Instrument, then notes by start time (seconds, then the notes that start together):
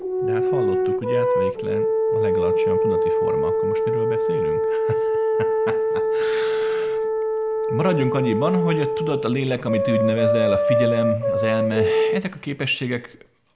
horn
0.00 F#4
1.02 B4
1.55 A4
9.65 C#5
10.17 D5
11.20 C#5
11.72 A4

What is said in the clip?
De hát hallottuk, hogy hát végtelen a legalacsonyabb tudati forma, akkor most miről beszélünk? Maradjunk annyiban, hogy a tudat, a lélek, amit úgy nevezel, a figyelem, az elme, ezek a képességek